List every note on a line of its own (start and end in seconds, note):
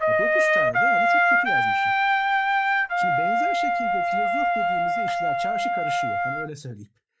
0.00 0.72 D#5
0.74 1.45 F5
1.45 2.89 G5
2.89 6.50 F5